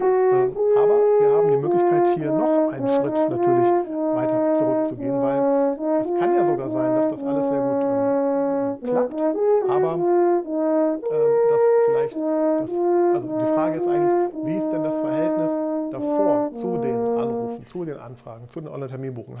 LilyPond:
\new Staff \with { instrumentName = "horn" } { \time 4/4 \tempo 4 = 109 fis'4 gis'2 f'4 | dis'4 cis'8 dis'8 f'4 dis'4~ | dis'4 cis'4. dis'8 f'4 | dis'4 cis'2. |
b8 dis'8 gis'8 fis'8 f'4 dis'4 | ais'2 dis'4 f'4 | dis'4 f'4 dis'2~ | dis'4 d'4 ais2 | }